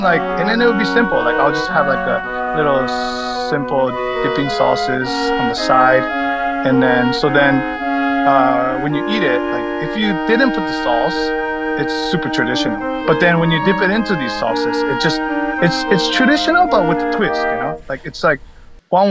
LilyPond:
<<
  \new Staff \with { instrumentName = "flute" } { \time 4/4 \tempo 4 = 108 fis'8 gis'8 ais'4 b'4 cis''4 | dis''2 b'4 dis''4 | f''4 fis''4 dis''4 f''4 | fis''2 f''4. fis''8 |
gis''2 g''2~ | g''2.~ g''8 gis''8 | ais''4 gis''2 g''4~ | g''4 f''2 dis''4 | }
  \new Staff \with { instrumentName = "oboe" } { \time 4/4 cis'4 fis'2.~ | fis'2. b'4~ | b'4 ais'4 gis'2 | ais'4 gis'2. |
ais'1~ | ais'2. c''4 | cis''4 c''4 ais'2 | c''2 ais'8 gis'8 g'4 | }
  \new Staff \with { instrumentName = "clarinet" } { \time 4/4 ais8 b8 cis'4 dis'4 ais4 | b2. fis'4 | gis'4 cis'4 dis'4 cis'4~ | cis'4 dis'4 cis'4. dis'8 |
f'2 dis'2~ | dis'1~ | dis'2 d'4 dis'4~ | dis'2 d'4 ais4 | }
  \new Staff \with { instrumentName = "bassoon" } { \time 4/4 fis2 dis4 fis4 | b,2. b8 ais8 | gis4 ais4 c'4 cis'4 | ais4 c'4 cis'2 |
d'2 dis'2 | dis2 dis'8 d'8 c'8 ais8 | gis8 g8 gis4 ais4 dis'8 d'8 | c'8 ais8 gis4 ais4 dis4 | }
>>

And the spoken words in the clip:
like and then it would be simple. Like I'll just have like a little simple dipping sauces on the side, and then so then uh, when you eat it, like if you didn't put the sauce, it's super traditional. But then when you dip it into these sauces, it just it's it's traditional but with the twist, you know? Like it's like one